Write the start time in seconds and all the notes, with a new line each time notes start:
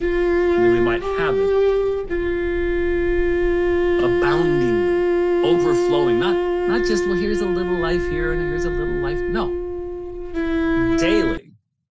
0.00 F4
1.01 G4
2.09 F4
10.34 E4